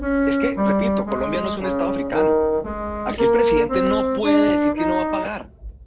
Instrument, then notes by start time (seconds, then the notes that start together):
bassoon
0.00 C#4
0.56 G3
1.05 G#3
1.60 C#3
2.11 D#3
2.63 G#3
3.17 A#3
3.68 C4
4.23 D4
4.76 D#4